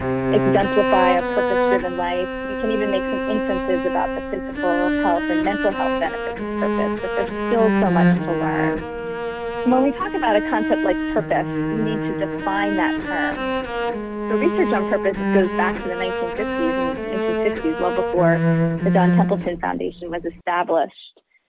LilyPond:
\new Staff \with { instrumentName = "cello" } { \time 4/4 \tempo 4 = 99 c4 c'4 b4 c'4~ | c'2.~ c'8 d'8~ | d'8 dis'8 d'8 c'8 ais8 gis4 ais8 | gis8 g8 f8 dis4 ais4.~ |
ais8 dis'2 dis4.~ | dis8 dis'4 d'8 c'8 ais8 gis4~ | gis4 g8 gis8 ais4 c'4 | a4 ais4 e4 f4 | }